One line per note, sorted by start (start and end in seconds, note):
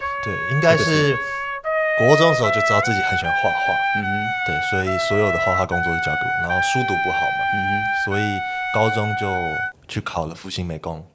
0.00 1.62 C#5
1.64 2.43 D#5
2.43 2.82 E5
2.82 3.23 F#5
3.24 4.02 G5
4.02 4.84 F#5
4.85 5.66 E5
5.70 6.49 F#5
6.49 8.10 G5
8.10 9.72 F#5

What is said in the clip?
对，应该是国中的时候就知道自己很喜欢画画。嗯哼，对，所以所有的画画工作都交给我。然后书读不好嘛，嗯哼，所以高中就去考了复兴美工。